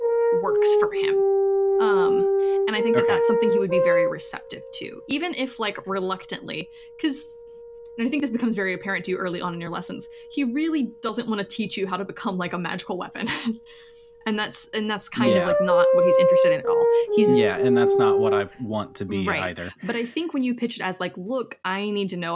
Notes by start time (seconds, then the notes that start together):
0.00 A#4
0.44 G#4
0.90 G4
2.74 A#4
3.69 C5
4.15 A#4
15.21 C5
15.46 D5
15.68 C5
16.63 A#4
17.07 G#4
17.55 G4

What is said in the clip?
works for him. Um, and I think that Okay. that's something he would be very receptive to, even if like reluctantly, because. And I think this becomes very apparent to you early on in your lessons. He really doesn't want to teach you how to become like a magical weapon. and that's and that's kind of like not what he's interested in at all. He's yeah and that's not what i want to be Right. either but I think when you pitch it as like, look, I need to know